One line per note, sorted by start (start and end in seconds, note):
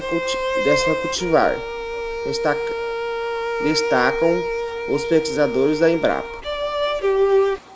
0.00 1.17 C5
1.18 6.42 A#4
6.43 7.01 D5
7.01 7.58 G4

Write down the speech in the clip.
culti desta cultivar. Destaca destacam os pesquisadores da Embrapa.